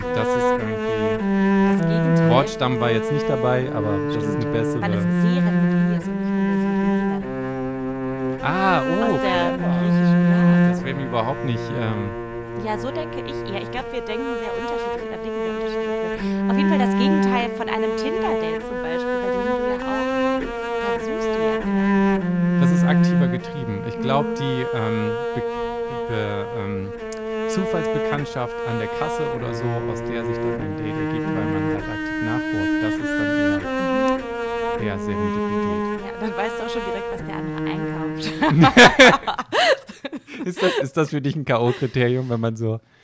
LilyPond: \new Staff \with { instrumentName = "cello" } { \time 4/4 \tempo 4 = 50 b8 a8 g8 e8 a4 d4 | f4 g4 c4 c'4 | f4 ais,2~ ais,8 ais8~ | ais8 a4 g4 a4 b8~ |
b8 c'8 ais8 a8 g8 f4 ais8~ | ais2~ ais8 a4 ais8~ | ais8 ais,4 dis4 dis'4 d'8 | c'8 ais8 gis4 ais4 dis4 | }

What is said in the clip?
Und das ist irgendwie, Das Gegenteil. Wortstamm war jetzt nicht dabei, aber das ist Stimmt, eine bessere. Weil es Seren mit E ist und nicht von der Sirene. ah, oh, aus der clever. griechischen. Ja. Das wäre mir überhaupt nicht. Ähm, ja, so denke ich eher. Ich glaube, wir denken sehr unterschiedlich oder blicken sehr unterschiedlich auf die Welt. Auf jeden Fall das Gegenteil von einem Tinder-Date zum Beispiel, bei dem du ja auch, da suchst du ja sehr. das ist aktiver getrieben. Ich glaube, Mhm. die ähm, Be Be ähm, Zufallsbekanntschaft an der Kasse oder so, aus der sich dann ein Date ergibt, Mhm. weil man halt aktiv nachbohrt, das ist dann eher, eher Serendipität. Ja, dann weißt du auch schon direkt, was der andere einkauft. Ist das, ist das für dich ein K.O.-Kriterium, wenn man so.